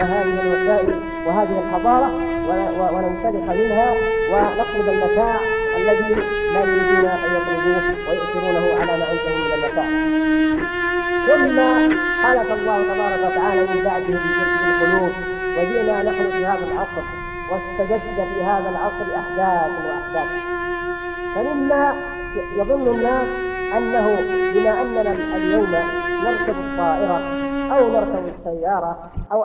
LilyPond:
\new Staff \with { instrumentName = "cello" } { \time 4/4 \tempo 4 = 68 fis'4 e'2. | a'4 gis'4 a'4 gis'8 fis'8 | f'4 gis'4 ais'4 dis'4 | f'4 dis'8 f'8 fis'2 |
f'4 fis'2 f'4~ | f'1~ | f'2 fis'2~ | fis'8 dis'8 f'4 cis'2 | }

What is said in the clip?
هذه الوسائل وهذه الحضارة وننسلخ منها ونطلب المتاع الذي لا يريدون أن يطلبوه ويؤثرونه على ما عندهم من المتاع. ثم خلق الله تبارك وتعالى من بعده بالخلود وجئنا نحن في هذا العصر واستجد في هذا العصر أحداث وأحداث. فمما يظن الناس أنه بما أننا اليوم نركب الطائرة أو نركب السيارة أو